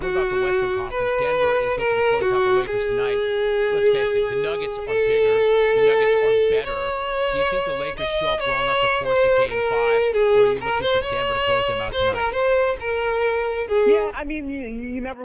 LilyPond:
\new Staff \with { instrumentName = "violin" } { \time 4/4 \tempo 4 = 136 fis'2 b'2 | ais'4 fis'4 gis'2~ | gis'2. a'4~ | a'2. cis''4~ |
cis''2 dis''4 cis''4~ | cis''8 c''4 ais'4. gis'4 | ais'8 c''8 cis''2 c''8 ais'8 | c''4 ais'2 gis'4 | }